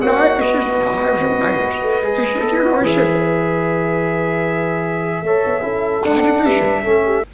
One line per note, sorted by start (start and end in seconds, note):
0.00 0.42 A#3
0.00 2.03 F#4
0.00 0.40 C#5
0.00 0.40 F#5
0.40 1.19 B3
0.40 5.23 B4
0.40 2.81 D#5
1.19 1.59 C4
1.61 1.82 B3
1.82 2.01 A3
2.01 2.39 G#3
2.01 2.40 G#4
2.39 2.80 B3
2.39 2.60 A4
2.64 2.83 F#4
2.81 5.22 E3
2.81 5.25 G#4
2.81 6.05 E5
5.22 5.42 A3
5.22 5.61 A4
5.22 5.63 C#5
5.46 5.62 B3
5.61 6.02 C#4
5.61 6.01 E4
5.61 6.43 A4
6.03 6.84 D4
6.03 6.44 D4
6.03 6.45 F#5
6.44 6.84 G3
6.44 6.82 B4
6.44 7.24 E5
6.82 7.24 A3
6.82 7.24 C#4
6.82 7.02 A4
7.05 7.24 G4